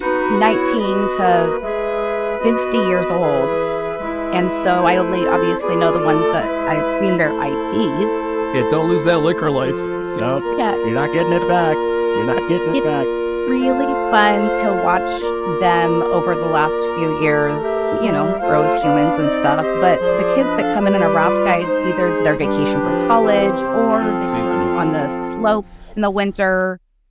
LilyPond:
<<
  \new Staff \with { instrumentName = "flute" } { \time 4/4 \tempo 4 = 75 b'8 cis''8 dis''4 e''4 dis''4 | e''2 c''4 d''4 | e''4 c''2.~ | c''4 d''2.~ |
d''4 f''2 d''4~ | d''2 e''4 f''4 | dis''4 d''8 dis''16 f''16 d''4 c''4 | b'4 c''4 a'2 | }
  \new Staff \with { instrumentName = "violin" } { \time 4/4 fis'4 b'2.~ | b'2~ b'8 a'8 gis'8 a'8 | b'4 a'2.~ | a'4 ais'2.~ |
ais'4 c''2 ais'4~ | ais'2. c''8 d''8~ | d''8 c''4 b'16 a'16 b'4 c''8 gis'8 | g'2 f'2 | }
  \new Staff \with { instrumentName = "clarinet" } { \time 4/4 dis'8 e'8 fis'4 gis'4 fis'4 | gis'4 e'2 f'4 | e'1 | f'1~ |
f'1~ | f'2 g'4 f'8 d'8 | dis'8 g'8 gis'8 d'8 g'8 f'8 dis'4 | d'4 c'2. | }
  \new Staff \with { instrumentName = "bassoon" } { \time 4/4 b4. ais8 gis4 b4 | e4 gis4 a8 c'8 b8 a8 | gis4 a2. | f4 ais2.~ |
ais4 a2 ais4~ | ais4. a4 g8 a8 b8 | c'4 f4 g4 gis4 | g8 f8 e8 c8 f2 | }
>>